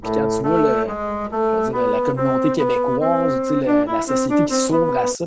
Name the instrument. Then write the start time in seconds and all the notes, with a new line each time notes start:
bassoon
0.03 A2
0.43 A3
0.86 G#3
1.31 A3
1.71 B3
2.16 C4
2.57 B3
3.00 C4
3.65 D4
3.86 E4
4.07 C4
4.28 D4
4.49 C4
4.70 B3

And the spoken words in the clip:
Puis quand tu vois le, je dire, la communauté québécoise, la, la société qui s'ouvre à ça